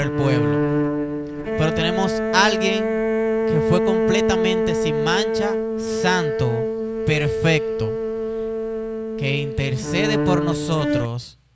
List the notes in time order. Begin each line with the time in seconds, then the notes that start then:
0.00 D3
1.45 A3
9.82 D3
10.80 D4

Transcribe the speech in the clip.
el pueblo. Pero tenemos alguien que fue completamente sin mancha santo, perfecto, que intercede por nosotros